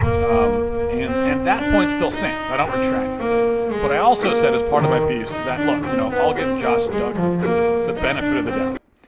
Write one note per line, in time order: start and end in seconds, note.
0.01 1.06 A#3
1.06 1.58 C4
1.58 2.11 D4
2.13 2.66 D#4
2.67 3.19 C4
3.19 3.70 A#3
3.70 4.23 G#3
4.25 4.78 A#3
4.79 5.30 D#3
5.30 5.56 D#4
5.56 5.83 D4
5.86 6.10 C4
6.10 6.36 B3
6.38 6.60 C4
6.60 6.86 A#3
6.91 7.16 G#3
7.16 7.42 F3
7.45 7.96 A#3
7.96 8.20 D#4
8.20 8.46 D4
8.48 8.75 C4